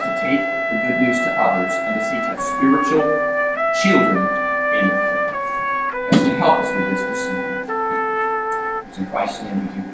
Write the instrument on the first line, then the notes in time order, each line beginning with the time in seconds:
trumpet
0.00 E5
2.36 C#5
2.98 D5
3.56 E5
4.14 D5
5.32 C#5
5.93 B4
7.68 A4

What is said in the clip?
to take the good news to others and to seek to have spiritual children in the faith. As you help us with this this morning. It's in Christ's name we do